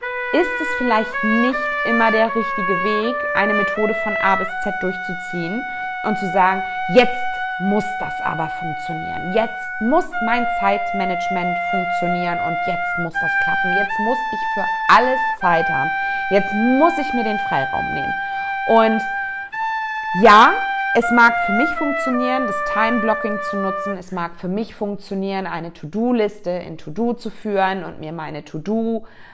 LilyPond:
\new Staff \with { instrumentName = "trumpet" } { \time 4/4 \tempo 4 = 80 b'4. cis''8 d''4 cis''4 | d''4 e''4 fis''2~ | fis''1~ | fis''4. f''2~ f''8~ |
f''4. g''4 a''4.~ | a''8 g''2.~ g''8~ | g''2 a''4 g''4 | f''4 e''8 d''2~ d''8 | }